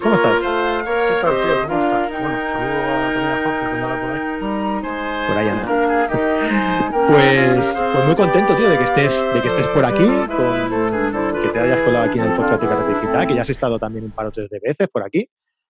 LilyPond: <<
  \new Staff \with { instrumentName = "flute" } { \time 4/4 \tempo 4 = 143 cis''4 f''2 dis''4 | f''4 g''2.~ | g''2~ g''8 ais''4 gis''8~ | gis''4. f''4 dis''4 gis''8~ |
gis''8 g''4 f''2 g''8~ | g''8 f''4 e''4 d''4.~ | d''8 e''4 c''8 b'8 c''8 d''8 b'8~ | b'4 a'4 gis'4 a'4 | }
  \new Staff \with { instrumentName = "oboe" } { \time 4/4 ais'4 c''4 cis''4 c''4 | ais'1~ | ais'2.~ ais'8 c''8~ | c''4. ais'8 gis'8 g'4 c''8~ |
c''8 ais'4 gis'8 ais'8 c''4 d''8~ | d''4. c''2 b'8 | a'8 b'4 a'8 gis'8 a'8 b'8 gis'8~ | gis'4 a'8 f'8 e'2 | }
  \new Staff \with { instrumentName = "clarinet" } { \time 4/4 f'2 ais'4 g'4 | f'4 dis'2.~ | dis'1~ | dis'4. d'4 dis'4.~ |
dis'8 cis'8 dis'8 f'8 g'8 gis'4 g'8~ | g'2~ g'8 a'4 g'8 | f'8 e'4. d'8 e'8 f'8 e'8~ | e'8 d'8 c'4 b8 c'16 d'16 c'4 | }
  \new Staff \with { instrumentName = "bassoon" } { \time 4/4 ais4 a4 ais4 c'4 | d'4 dis'2.~ | dis'2~ dis'8 g4 gis8~ | gis4. ais4 dis4 gis8~ |
gis8 ais8 c'8 cis'4 c'4 b8~ | b4. c'4 f4 g8~ | g8 gis4 a4 d4 e8~ | e4 f8 d8 e4 a,4 | }
>>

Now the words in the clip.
¿Cómo estás? ¿Qué tal, tío? ¿Cómo estás? Bueno, saludo también a Jorge que andará por ahí. Por ahí andas. Pues, pues muy contento, tío, de que estés, de que estés por aquí, con que te hayas colado aquí en el podcast de Carrete Digital, que ya has estado también un par o tres de veces por aquí.